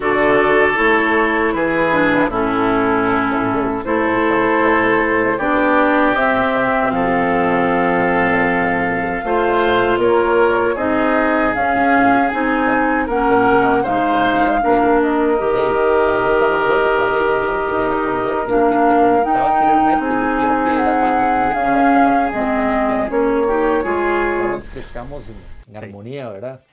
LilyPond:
<<
  \new Staff \with { instrumentName = "flute" } { \time 4/4 \tempo 4 = 78 d''4 cis''4 b'4 a'4~ | a'4 c''2 d''4 | e''4 f''2.~ | f''4 cis''4 dis''4 f''4 |
gis''4 fis''4 f''4. dis''8~ | dis''1 | f''4 g''4 gis''4 fis''4 | f''4 dis''4 cis''2 | }
  \new Staff \with { instrumentName = "oboe" } { \time 4/4 a'2 gis'4 e'4~ | e'4 a'2 g'4~ | g'4 a'2. | c''4 ais'4 gis'2~ |
gis'4 ais'4 c''4 ais'4~ | ais'1~ | ais'2 gis'2~ | gis'2~ gis'8 g'8 gis'4 | }
  \new Staff \with { instrumentName = "clarinet" } { \time 4/4 fis'4 e'4. d'8 cis'4~ | cis'4 e'2 d'4 | c'1 | f'2 dis'4 cis'4 |
dis'4 cis'4 dis'4 d'4 | g'1 | d'4 dis'2. | cis'4 c'4 cis'8 dis'8 f'4 | }
  \new Staff \with { instrumentName = "bassoon" } { \time 4/4 d4 a4 e4 a,4~ | a,4 a2 b4 | c'4 f2. | a4 ais4 c'4 cis'4 |
c'4 ais4 gis4 ais4 | dis2. dis'4 | ais4 dis'4 c'2 | cis'4 gis4 ais4 gis4 | }
>>